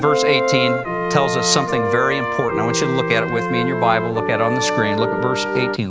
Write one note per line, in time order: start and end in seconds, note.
0.00 0.84 A3
0.00 0.82 C4
0.00 0.85 C5
0.00 0.84 F5
0.83 1.64 F3
0.83 2.47 F4
0.83 1.66 A4
0.83 1.66 D#5
1.64 2.47 A#3
1.64 3.30 A#4
1.64 2.48 D5
2.48 3.31 E3
2.48 3.30 G4
2.48 4.12 C5
3.30 4.13 F3
3.30 3.70 F4
3.30 5.37 A4
3.70 4.11 E4
4.14 4.95 F#3
4.14 5.76 D4
4.14 4.97 D5
4.95 5.76 G3
4.95 5.76 A#4
5.38 5.76 G4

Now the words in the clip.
verse 18, tells us something very important. I want you to look at it with me in your Bible. Look at it on the screen. Look at verse 18.